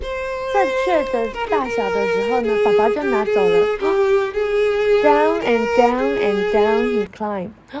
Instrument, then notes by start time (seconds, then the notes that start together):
violin
0.02 C5
1.33 A#4
1.48 G#4
1.64 A#4
2.43 G#4
3.01 G4
3.25 G#4
3.79 G4
4.33 G#4
5.40 A#4
5.98 G#4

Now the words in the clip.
正确的大小的时候呢，爸爸就拿走了。Down and down and down he climbed.